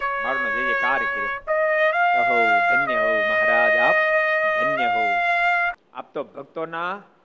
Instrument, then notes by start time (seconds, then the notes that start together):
trumpet
0.00 C#5
1.47 D#5
1.92 F5
2.87 D#5
4.76 F5